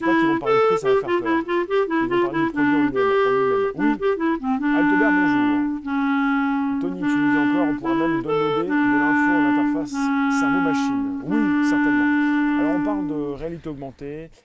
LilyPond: \new Staff \with { instrumentName = "clarinet" } { \time 4/4 \tempo 4 = 144 e'4 a'4 g'8 f'8 e'8 f'8 | g'8 e'8 f'8 e'8 d'4 g'4~ | g'4 d'8 g'8 e'8 c'8 d'4~ | d'2 cis'2~ |
cis'8. d'2 e'4 a'16~ | a'8. d'2. cis'16~ | cis'2. d'4~ | d'1 | }